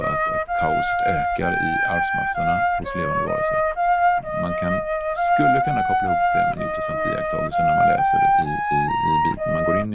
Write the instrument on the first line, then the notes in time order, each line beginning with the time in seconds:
flute
0.00 D#5
0.47 F5
1.40 G5
2.34 F5
2.84 C#5
3.26 D#5
3.75 F5
4.22 D#5
5.16 F5
5.62 F#5
6.07 F5
6.56 D#5
7.51 F5
7.96 G5
8.44 G#5
8.87 A#5
9.37 D#5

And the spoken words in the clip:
att, att kaoset ökar i arvsmassorna hos levande varelser. Man kan, skulle kunna koppla ihop det med en intressant iakttagelse när man läser i, i, i Bibeln. Man går in